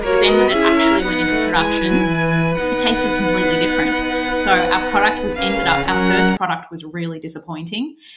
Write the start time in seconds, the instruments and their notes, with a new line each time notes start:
0.00 cello A#3, viola F#4, violin A#4 C#5
0.25 cello B3, violin D#5
0.49 cello C#4, viola E4, violin G#4 E5
0.76 violin A#4
0.99 cello B3, viola D#4, violin B4 F#5
1.30 cello A3
1.54 cello G#3, viola E4, violin G#5
1.81 cello F#3
2.06 cello E3
2.54 cello B3, viola D#4, violin F#5
5.34 cello A#3, viola C#4, violin F5
5.61 cello C#3
5.86 cello F#3, violin A#4 F#5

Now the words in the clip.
but then when it actually went into production, it tasted completely different. So our product was ended up, our first product was really disappointing.